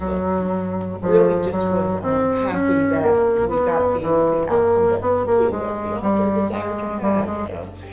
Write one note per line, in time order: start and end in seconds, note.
0.00 0.99 F#3
1.01 1.51 F3
1.51 2.01 F#3
2.02 2.51 C4
2.51 3.01 C#4
3.02 3.48 A#3
3.48 3.98 B3
4.02 4.48 E3
4.48 4.98 A#3
5.01 5.25 B3
5.25 5.50 A#3
5.50 6.00 G#3
6.01 6.51 G3
6.51 7.01 G#3
7.01 7.25 G3
7.25 7.48 G#3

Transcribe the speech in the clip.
book. Really, just was um, happy that we got the the outcome that you, as the author, desired to have. So,